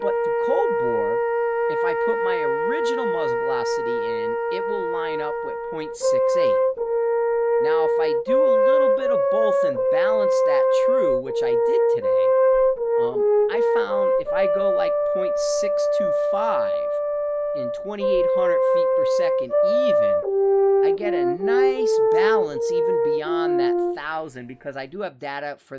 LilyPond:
\new Staff \with { instrumentName = "horn" } { \time 4/4 \tempo 4 = 80 ais'1~ | ais'1 | c''4 ais'2 c''4 | cis''4 c''2 ais'4 |
c''4 ais'8 gis'8 ais'8 c''8 d''4~ | d''1 | c''2 d''4 g'4 | f'8 g'8 a'4 ais'4 f'4 | }